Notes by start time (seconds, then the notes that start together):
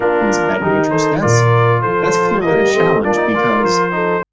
0.00 A#3 D4 F4 A#4
0.62 D#3 D#4 G4
0.90 A4 C5
1.20 A#2 F4 A#4 D5
1.81 F3 A4 C5
2.41 G3 A#3 G4 D#5
2.73 A3 C4
3.01 A#3 D4 F4 D5
3.15 D#4
3.34 F4 A#4
3.61 F3 C5
3.91 D#4 A4